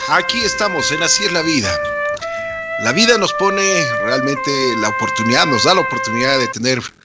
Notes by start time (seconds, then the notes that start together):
0.00 C5
1.63 D5
2.20 E5
3.27 D5
4.35 C5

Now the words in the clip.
Aquí estamos en Así es la vida. La vida nos pone realmente la oportunidad, nos da la oportunidad de tener